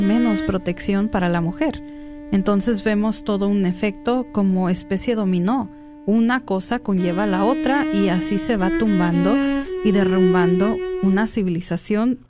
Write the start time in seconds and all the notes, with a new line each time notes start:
0.00 D#4
0.53 D4
6.98 D#4
8.60 E4
8.86 D#4
9.11 C#4
9.65 F#4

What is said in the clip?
menos protección para la mujer. Entonces vemos todo un efecto como especie dominó. Una cosa conlleva a la otra y así se va tumbando y derrumbando una civilización